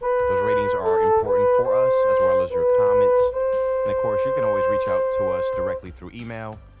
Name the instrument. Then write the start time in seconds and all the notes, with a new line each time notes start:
horn
0.01 B4
0.83 A4
1.25 B4
1.64 C5
2.50 B4
3.32 C5